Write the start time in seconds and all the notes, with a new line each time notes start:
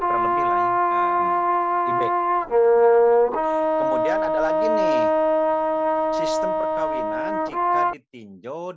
0.00 F4
2.48 A#3
3.34 D#4
7.52 F4